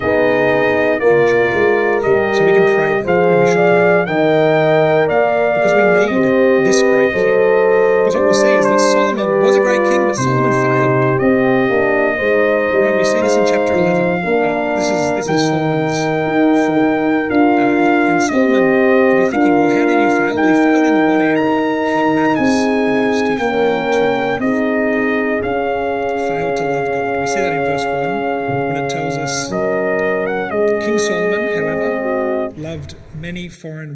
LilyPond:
<<
  \new Staff \with { instrumentName = "trumpet" } { \time 4/4 \tempo 4 = 59 dis''4 d''4 dis''4 f''4 | g''4 f''4 dis''2 | d''8 c''8 d''4 c''4 dis''4~ | dis''4 f''2 g''4~ |
g''4 f''4 dis''4 f''4 | g''4 ais''4 gis''4 g''4 | dis''4 f''2.~ | f''4 dis''8. fis''16 dis''2 | }
  \new Staff \with { instrumentName = "horn" } { \time 4/4 gis'4 ais'2 c''8 d''8 | dis''4 d''4 c''8 b'8 c''4~ | c''4 b'4 g'2 | c''2 ais'2~ |
ais'2 c''4 ais'4~ | ais'2 gis'4 ais'4 | gis'1~ | gis'4 ais'4 gis'4. fis'8 | }
  \new Staff \with { instrumentName = "horn" } { \time 4/4 dis'4 f'4 g'4 gis'4 | ais'4. gis'8 g'4 a'4 | d'4 g'8 f'8 dis'4 c'8 d'8 | dis'2 d'4 dis'4~ |
dis'4 f'4 g'4 f'4 | dis'2. cis'4 | dis'4 cis'2.~ | cis'2. c'4 | }
  \new Staff \with { instrumentName = "tuba" } { \time 4/4 b4 ais8 gis8 g4 f4 | dis4 ais4 c'4 fis4 | g2 c4 c'8 ais8 | gis8 g8 gis8 f8 ais4 dis4 |
dis'4 d'4 c'4 d'4 | dis'2 c'4 ais4 | c'4 cis'2. | cis4 fis4 gis2 | }
>>